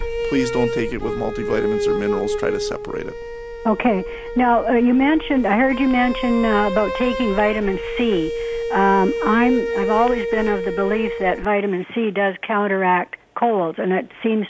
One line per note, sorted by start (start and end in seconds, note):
0.00 0.91 A#4
0.99 2.88 G#4
2.88 5.70 A#4
5.70 7.61 C5
7.61 11.42 A#4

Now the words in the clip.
please don't take it with multivitamins or minerals. Try to separate it. Okay. Now uh, you mentioned. I heard you mention uh, about taking vitamin C. Um, I'm. I've always been of the belief that vitamin C does counteract colds, and it seems